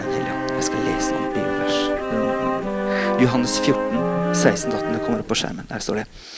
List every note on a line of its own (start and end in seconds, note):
0.00 0.67 C3
0.00 1.30 D#4
0.00 2.94 G4
0.00 1.32 C5
0.67 1.31 C4
1.31 1.96 B3
1.31 1.97 D4
1.31 1.96 D5
1.96 2.61 C4
1.96 2.62 C4
1.96 2.61 D#5
2.61 3.26 G3
2.61 3.28 B3
2.61 3.26 D5
2.96 3.29 F4
3.26 3.91 G#3
3.26 4.23 C4
3.26 3.94 D#4
3.26 3.91 C5
3.93 4.58 F3
3.93 4.59 G#4
3.93 4.58 D5
4.23 4.56 D4
4.57 5.23 D#3
4.57 5.22 D#4
4.57 5.24 G4
4.57 5.24 D#5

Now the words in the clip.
Den hellige ånd. Jeg skal lese noen bibelvers. Johannes 14, 16-18. Det kommer opp på skjermen. Der står det.